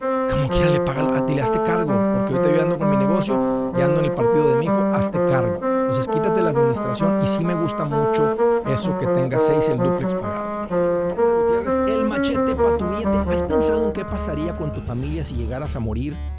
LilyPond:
\new Staff \with { instrumentName = "bassoon" } { \time 4/4 \tempo 4 = 129 c'4 f4 c4 a4 | g4 f4 g4 c4 | f4 ais4 g4 f4 | c'4 a4 ais8 gis8 g4 |
gis4 a4 ais8 gis8 fis8 f8 | dis4 f8 fis8 gis4 f4 | ais4 c'4 cis'8 c'8 ais8 gis8 | g8 f8 dis4 gis2 | }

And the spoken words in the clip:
como quiera le paga, ah, dile, hazte cargo, porque ahorita yo ando con mi negocio y ando en el partido de mi hijo, hazte cargo. Entonces quítate la administración y sí me gusta mucho eso que tenga 6 el duplex pagado. Hey amigos, aquí Andrés Gutiérrez, el machete para tu billete. ¿Has pensado en qué pasaría con tu familia si llegaras a morir?